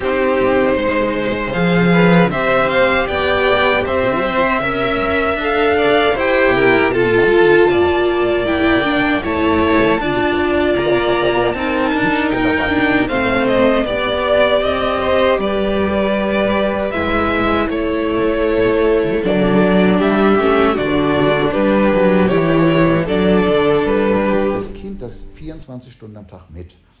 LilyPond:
<<
  \new Staff \with { instrumentName = "violin" } { \time 4/4 \tempo 4 = 78 c''2 f''4 e''8 f''8 | g''4 e''2 f''4 | g''4 a''2 g''4 | a''2 ais''4 a''4 |
g''4 f''8 dis''8 d''4 dis''4 | d''2 e''4 cis''4~ | cis''4 d''4 e''4 d''4 | b'4 cis''4 d''4 b'4 | }
  \new Staff \with { instrumentName = "violin" } { \time 4/4 g'4 c''4. b'8 c''4 | d''4 c''4 e''4. d''8 | c''8 ais'8 a'4 d''2 | cis''4 d''2 ais'4~ |
ais'4 c''4 d''4. c''8 | b'2. a'4~ | a'2 g'4 fis'4 | g'2 a'4. g'8 | }
  \new Staff \with { instrumentName = "viola" } { \time 4/4 dis'2 gis'4 g'4~ | g'4. c''8 ais'4 a'4 | g'4 f'2 e'8 d'8 | e'4 f'2 dis'4~ |
dis'8 d'8 c'4 g'2~ | g'2 e'2~ | e'4 d'4. cis'8 d'4~ | d'4 e'4 d'2 | }
  \new Staff \with { instrumentName = "cello" } { \time 4/4 c'4 gis4 f4 c'4 | b4 c'4 cis'4 d'4 | e'4 f'4 ais2 | a4 d'4 ais4 c'8 d'8 |
dis'4 a4 b4 c'4 | g2 gis4 a4~ | a4 fis4 g8 a8 d4 | g8 fis8 e4 fis8 d8 g4 | }
>>